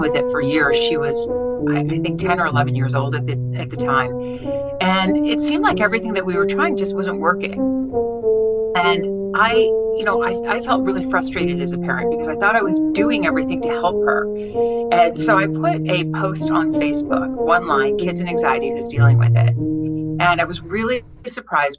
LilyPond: \new Staff \with { instrumentName = "tuba" } { \time 4/4 \tempo 4 = 95 b4 ais4 b8 d8 e8 fis8 | b,2 b4 cis'4 | d'4 fis4 g2 | c'8 ais8 a4 g4 a4 |
ais4 c'4 f4 ais4 | dis'8 d'8 c'8 ais8 gis4 ais4 | dis2 dis'8 d'8 c'8 ais8 | gis8 f8 ais4 ais,4 dis4 | }